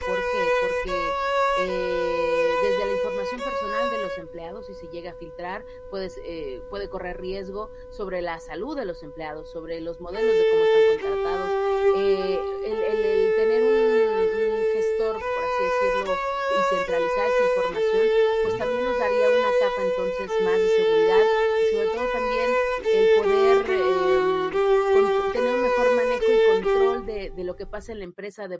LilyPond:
\new Staff \with { instrumentName = "violin" } { \time 4/4 \tempo 4 = 71 b'4 cis''4 b'2 | cis''4 b'2.~ | b'1 | a'4 g'2 a'4~ |
a'2 b'4 cis''4 | b'4 a'4 b'2 | a'2 b'4 a'8 g'8 | fis'4 g'4 b'4 a'8 g'8 | }